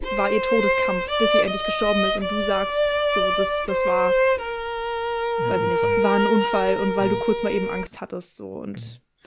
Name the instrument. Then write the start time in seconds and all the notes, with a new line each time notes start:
violin
0.04 C5
1.07 D5
1.46 D#5
2.21 D5
3.68 C5
4.37 A#4